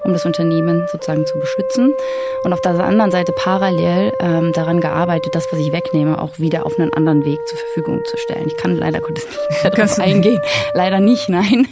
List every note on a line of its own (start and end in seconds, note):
0.00 0.98 D5
0.99 6.40 C5
6.40 9.33 A#4
9.33 11.30 D5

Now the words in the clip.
um das Unternehmen sozusagen zu beschützen. Und auf der anderen Seite parallel ähm, daran gearbeitet, das, was ich wegnehme, auch wieder auf einen anderen Weg zur Verfügung zu stellen. Ich kann leider Gottes nicht darauf eingehen. Leider nicht, nein.